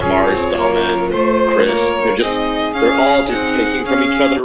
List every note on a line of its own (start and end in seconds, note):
0.00 0.27 C#4
0.00 2.21 F4
0.00 0.52 G#4
0.00 1.10 C#5
0.31 0.56 C4
0.56 1.11 A#3
0.56 1.11 A#4
1.10 1.66 A3
1.10 1.65 C5
1.65 2.19 A#3
1.65 2.19 A#4
1.65 2.20 C#5
2.19 2.73 C4
2.19 2.73 D#4
2.19 4.38 G#4
2.19 2.73 D#5
2.73 3.28 C#4
2.73 3.28 F5
3.28 3.84 C4
3.28 3.83 D#4
3.28 3.85 F#5
3.84 4.38 C#4
3.84 4.38 F5